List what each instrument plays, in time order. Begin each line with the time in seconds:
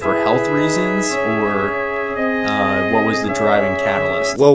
0.01 tuba E4, trombone G#4, horn B4, trumpet E5
0.57 tuba D#4
1.09 tuba C#4, horn C#5
2.15 tuba C4, trumpet D#5, horn D#5
3.27 tuba C#4, horn C#5, trumpet E5